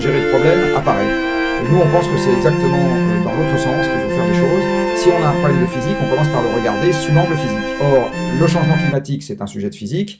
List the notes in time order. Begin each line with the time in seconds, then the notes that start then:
0.00 D4 F4 A4 F5
0.80 C4 E4 C5 G5
1.20 A#3
1.64 A3 F4 A5
2.05 G3
2.47 F3
3.27 C3 E4 G5
4.07 F3 F4 A5
4.50 G3
4.88 A3
5.30 F3
5.69 C4 E4 G5
8.11 F3 D#4 A5
8.53 G5